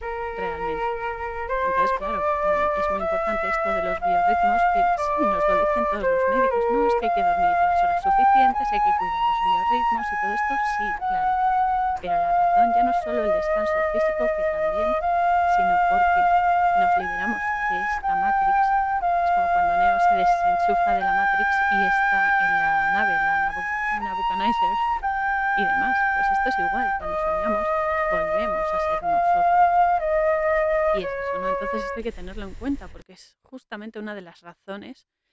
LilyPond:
\new Staff \with { instrumentName = "flute" } { \time 4/4 \tempo 4 = 60 ais'4. c''8 d''4 e''4 | f''4 d''4 c''8 ais'8 f''4 | g''8 gis''8 ais''4 gis''4 fis''4 | f''4 dis''2 f''4~ |
f''4 gis''4 g''4 f''4~ | f''4 g''2~ g''8 gis''8 | ais''4 g''2 dis''4~ | dis''4 f''4 dis''4 cis''4 | }